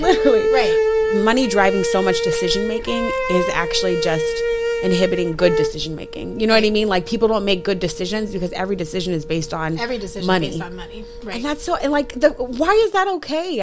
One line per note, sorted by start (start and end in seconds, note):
0.01 1.41 A4
1.41 2.84 A#4
2.86 3.55 C5
3.55 5.34 A#4
5.39 5.70 A4
5.70 12.84 A#4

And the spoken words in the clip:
Literally, Right. Money driving so much decision making is actually just inhibiting good decision making. You know what I mean? Like people don't make good decisions because every decision is based on Every decision money. based on money. Right. And that's so, and like, the, why is that okay?